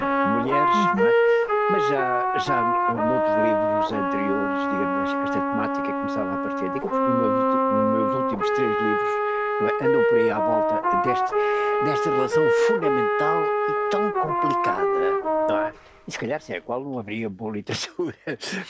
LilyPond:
\new Staff \with { instrumentName = "trombone" } { \time 4/4 \tempo 4 = 122 cis'4 f'4 ais'4 gis'4 | fis'4 f'4 dis'2 | cis'1~ | cis'2 c'2~ |
c'4 gis'2. | ais'4 dis'4 f'8 fis'8 gis'4~ | gis'4 ais'4 gis'2~ | gis'8. fis'16 f'4 g'4 dis'4 | }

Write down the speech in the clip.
de mulheres, não é? Mas já, já noutros livros anteriores, digamos, esta- temática começava a aparecer. Digamos que nos meus, últimos três livros é, andam por aí à volta deste, desta relação fundamental e tão complicada, não é? E se calhar sem a qual não haveria boa literatura, é?